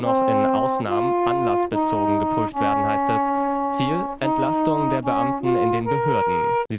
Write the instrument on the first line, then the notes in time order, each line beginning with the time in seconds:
saxophone
0.00 C4
0.84 F4
1.69 D#4
2.49 C#4
4.19 D#4
5.00 C#4
5.40 F4
5.84 A#4